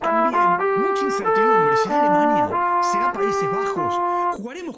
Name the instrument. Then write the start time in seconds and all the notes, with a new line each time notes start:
trombone
0.02 E4
0.33 F4
0.59 G4
1.24 A4
1.87 D4
2.51 F4
3.14 G4
3.76 F4